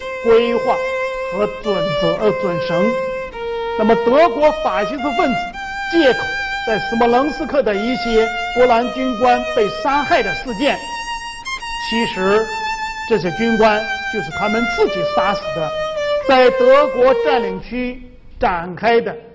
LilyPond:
\new Staff \with { instrumentName = "violin" } { \time 4/4 \tempo 4 = 109 c''2. d''4 | c''2 ais'2 | dis''4 f''4 g''2~ | g''2 f''2 |
dis''2 g''4 ais''4~ | ais''8. c'''16 ais''4 a''2 | g''2 f''4 d''4 | dis''4 d''8 c''4. ais'4 | }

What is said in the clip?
规划和准则呃准绳。那么，德国法西斯分子借口在斯摩棱斯克的一些波兰军官被杀害的事件，其实这些军官就是他们自己杀死的，在德国占领区展开的